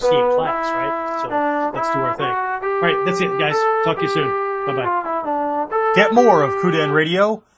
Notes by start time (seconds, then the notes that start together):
0.01 B3
0.44 E4
1.29 D4
1.75 E4
2.19 F#4
2.61 G4
3.49 A4
3.96 G4
4.84 F4
5.05 E4
5.24 D4
5.71 A4
6.15 G4